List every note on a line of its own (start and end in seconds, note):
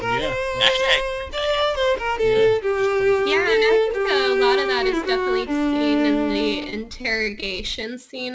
0.00 0.20 A#4
0.20 1.29 C5
1.32 1.75 D5
1.75 1.97 C5
1.98 2.18 A#4
2.18 2.61 A4
2.62 3.46 G4
3.46 3.90 A4
3.93 4.81 G4
4.81 4.92 F#4
4.92 5.02 E4
5.05 5.46 F#4
5.46 6.78 D4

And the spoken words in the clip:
Yeah, actually, I agree with that. Yeah. Yeah, just probably. yeah, and I think a lot of that is definitely seen in the interrogation scene